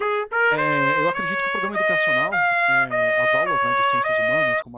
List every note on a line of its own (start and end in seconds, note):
0.00 0.29 G#4
0.31 0.57 A#4
0.57 1.14 C5
1.14 1.72 C#5
1.73 2.31 D#5
2.31 2.89 F5
2.90 3.45 D#5
3.45 4.03 C#5
4.03 4.61 D#5